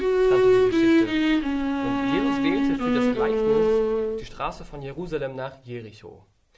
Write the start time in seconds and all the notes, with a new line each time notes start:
0.00 F#4
0.71 E4
1.06 D#4
1.42 C#4
2.79 B3
3.15 A3